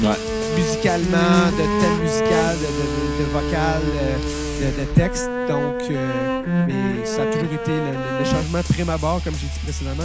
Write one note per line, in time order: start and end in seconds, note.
0.01 1.00 A3
1.00 1.50 F#3
1.50 1.97 G#3
1.97 2.47 A3
2.47 4.95 D3
4.99 5.94 B3
5.94 6.43 C4
6.45 6.70 F3
6.71 6.95 G3
6.95 7.44 A3
7.44 7.93 A#3
7.93 8.43 C4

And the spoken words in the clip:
Ouais. musicalement, de thème musical, de, de, de, de vocal, euh, de, de texte. Donc, euh, mais ça a toujours été le, le- le changement prime abord, comme j'ai dit précédemment,